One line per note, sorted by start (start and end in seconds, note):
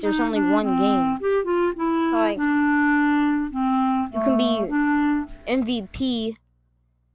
0.00 0.29 D#4
0.31 0.60 D4
0.60 1.18 C4
1.20 1.44 G4
1.44 1.73 F4
1.75 2.34 E4
2.35 3.50 D4
3.50 4.08 C4
4.09 4.67 A3
4.67 5.25 D4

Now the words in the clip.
There's only one game. Like you can be MVP